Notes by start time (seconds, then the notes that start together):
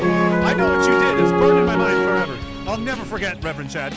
0.00 F3 G#3 G#4 C#5
0.31 B4
0.55 F#3 C#4 F#4 A#4
1.12 F3 G#4
1.71 F#3 F#4 A#4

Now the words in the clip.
I know what you did. It's burned in my mind forever. I'll never forget, Reverend Chad.